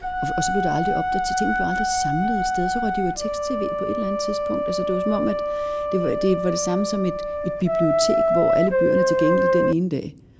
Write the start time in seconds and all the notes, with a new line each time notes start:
0.00 F#5
3.15 D5
7.65 E5
8.70 C5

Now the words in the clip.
Og, og så blev der aldrig opdateret. Tingene blev aldrig samlet et sted. Så røg de jo tekst-tv på et eller andet tidspunkt. Altså det var som om, at det var det, var det samme som et, et bibliotek, hvor alle bøgerne er tilgængelige den ene dag.